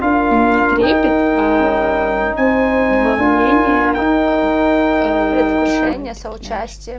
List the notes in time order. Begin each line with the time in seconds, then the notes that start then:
0.00 D4 F4 A#4 F5
0.81 D#4 G5
1.59 C#4
2.36 C4 C5 G#5
3.17 D4 F4 A#4
3.93 D#4 G5